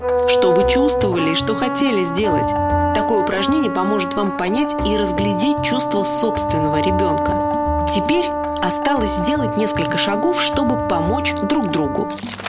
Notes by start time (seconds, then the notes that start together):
0.00 B3
1.16 C#4
2.22 D4
3.34 C#4
4.46 D4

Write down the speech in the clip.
Что вы чувствовали и что хотели сделать? Такое упражнение поможет вам понять и разглядеть чувства собственного ребенка. Теперь осталось сделать несколько шагов, чтобы помочь друг другу.